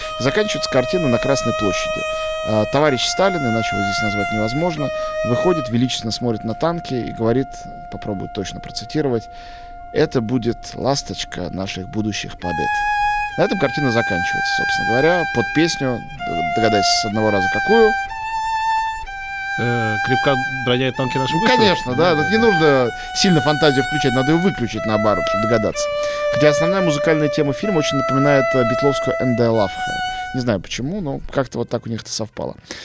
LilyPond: \new Staff \with { instrumentName = "violin" } { \time 4/4 \tempo 4 = 63 dis''2. f''4~ | f''4 dis''4 f''2~ | f''1~ | f''4 gis''4 g''2~ |
g''4 f''4 g''4 a''4 | g''2 a''4 g''4 | fis''2 e''4 d''4~ | d''4 e''2 fis''4 | }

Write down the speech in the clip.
И заканчивается картина на Красной площади. А, товарищ Сталин, иначе его здесь назвать невозможно, выходит, величественно смотрит на танки и говорит, попробует точно процитировать, это будет ласточка наших будущих побед. На этом картина заканчивается, собственно говоря, под песню, догадайся с одного раза какую, э, крепко бродяют танки наши ну, Конечно, да. Ну, да, не да. нужно сильно фантазию включать, надо ее выключить наоборот, чтобы догадаться. Хотя основная музыкальная тема фильма очень напоминает битловскую «And I Love Her». Не знаю почему, но как-то вот так у них это совпало.